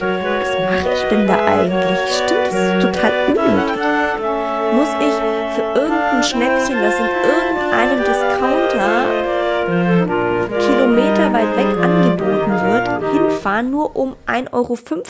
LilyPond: <<
  \new Staff \with { instrumentName = "clarinet" } { \time 4/4 \tempo 4 = 143 cis''2 dis''4 e''4 | cis''4 d''4 cis''4 d''4 | e''8 fis''16 g''16 fis''4 e''2~ | e''2 f''4 g''4 |
a''2. g''8 f''8 | dis''4 f''8 dis''8 d''4 c''4 | ais'4 d''4 dis''4 c''4 | d''4 dis''8. f''4~ f''16 dis''4 | }
  \new Staff \with { instrumentName = "clarinet" } { \time 4/4 ais'8 b'8 cis''4 b'2 | cis''4. b'8 ais'4 b'4 | a'1~ | a'2. c''4~ |
c''2 d''2 | c''2~ c''8 ais'4 a'8 | f'4 ais'2 gis'4~ | gis'4 g'8. gis'16 ais'8. gis'16 g'4 | }
  \new Staff \with { instrumentName = "saxophone" } { \time 4/4 fis'2. gis'4 | fis'1 | e'4 d'4 cis'2~ | cis'2 d'4 e'4 |
f'2. g'4~ | g'4 f'2~ f'8. dis'16 | d'4 f'4 dis'2 | f'4 ais8 dis'4 d'8 dis'4 | }
  \new Staff \with { instrumentName = "cello" } { \time 4/4 fis8 gis8 ais8 fis8 b8 ais8 gis4 | ais4 b4 fis4 b4 | cis'4 d'4 a2~ | a2 d'4 c'4 |
f'4 e'4 d'8 c'8 b4 | c'8 ais8 a4 ais4 f4 | ais,4 gis4 g4 gis8 g8 | f4 dis4 ais,4 dis4 | }
>>